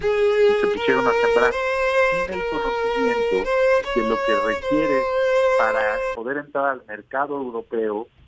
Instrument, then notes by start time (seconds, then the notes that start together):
violin
0.01 G#4
0.76 A#4
1.51 C5
2.31 A#4
3.44 C5
3.84 C#5
4.61 C5